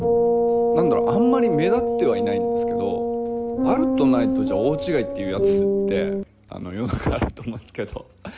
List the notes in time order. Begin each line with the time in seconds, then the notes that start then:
0.00 A#3
3.57 C4
4.45 C#4
5.37 G3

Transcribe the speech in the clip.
なんだろうあんまり目立ってはいないんですけどあるとないとじゃあ大違いっていうやつってあの世の中あると思うんですけど